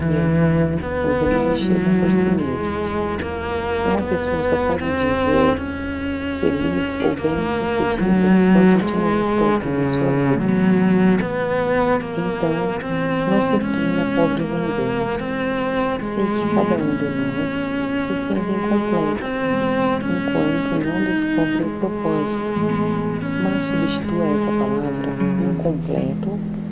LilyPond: \new Staff \with { instrumentName = "cello" } { \time 4/4 \tempo 4 = 75 e4 b4 fis4 gis4 | ais4 b4 c'4 cis'4~ | cis'4 ais4 fis4 gis4 | cis4 fis4 b4 ais4 |
c'4 cis'4 ais4 c'4 | gis4 cis'2 gis4 | c'4 cis'4 dis'4 gis4~ | gis4 cis'4 gis4 cis4 | }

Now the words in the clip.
deu. Os demais chegam por si mesmos. Uma pessoa só pode dizer feliz ou bem-sucedida nos últimos instantes de sua vida. Então, não se prenda a pobres enganos. Sei que cada um de nós se sente incompleto enquanto não descobre o propósito, mas substitua essa palavra incompleto